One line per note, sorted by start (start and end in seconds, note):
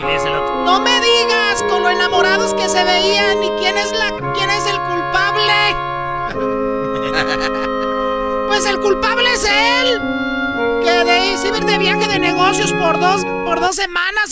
0.00 0.52 C#4
0.00 2.11 F4
0.00 1.04 G#4
0.00 3.16 C#5
0.52 1.03 C4
1.03 1.56 A#3
1.03 3.17 A#4
1.57 2.10 G#3
2.11 3.16 G3
2.11 4.21 D#4
3.16 4.18 G#3
3.16 10.54 G#4
3.16 4.21 C5
4.18 6.29 C#3
4.18 6.31 F4
4.18 6.32 C#5
6.31 9.46 G#3
6.31 9.47 C4
6.31 9.48 D#5
9.46 9.99 C#4
9.46 13.67 C#4
9.46 11.05 F5
9.99 10.52 C4
10.54 11.55 A#3
10.54 11.59 A#4
11.05 11.57 F#5
11.55 12.07 F3
11.55 12.11 G#4
11.55 13.67 G#5
12.11 12.60 D#3
12.11 12.63 F#4
12.60 13.13 F3
12.60 13.16 G#4
13.14 13.66 F#3
13.14 13.67 A#4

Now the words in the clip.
Y le dice el otro, No me digas con lo enamorados que se veían y quién es la quién es el culpable. pues el culpable es él. Que de se iba a ir de viaje de negocios por dos por dos semanas